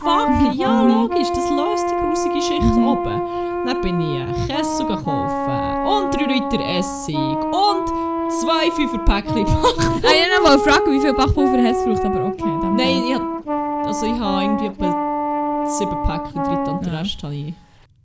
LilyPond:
\new Staff \with { instrumentName = "saxophone" } { \time 4/4 \tempo 4 = 114 d'4 c'4 f'2~ | f'1~ | f'8 dis'4 cis'2~ cis'8~ | cis'4. dis'4 e'4.~ |
e'4. dis'4 e'8 fis'8 gis'8~ | gis'4. fis'2 e'8~ | e'4. d'4. cis'4 | d'2. cis'4 | }